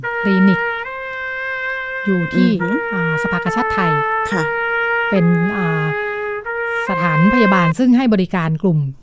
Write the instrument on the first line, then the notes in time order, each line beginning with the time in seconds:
trumpet
0.03 A#4
0.84 C5
2.59 A#4
3.45 A4
4.29 A#4
5.15 G#4
6.45 A#4
6.86 C5